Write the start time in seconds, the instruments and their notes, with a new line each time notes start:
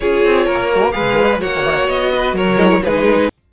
0.00 cello C#4, viola F4, violin G#4 C#5
0.24 cello C4
0.45 cello A#3, violin A#4
0.72 viola F#4
0.91 cello G#3, viola G#4, violin B4 F5
1.41 cello A#3, viola F#4, violin C#5 F#5
1.88 cello B3, violin D#5
2.14 violin B4
2.33 cello F#3, violin A#4 C#5
2.58 viola E4
2.83 cello G#3, viola D#4, violin G#4 B4